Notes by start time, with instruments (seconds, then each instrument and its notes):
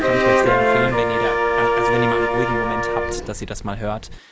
0.00 cello C4 G4, flute C5, trumpet D#5
0.43 cello A3 F4, trumpet F5
0.90 cello A#3, flute A#4, trumpet D5